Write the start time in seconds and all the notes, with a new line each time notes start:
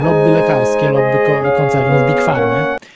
0.00 G#3 D#4 C5 G#5
0.94 G#4 D#5
1.40 C#4 C#5 F5
1.88 B3
2.33 A#3 C#4 F#5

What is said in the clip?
Lobby lekarskie, lobby ko, koncernów Big Farmy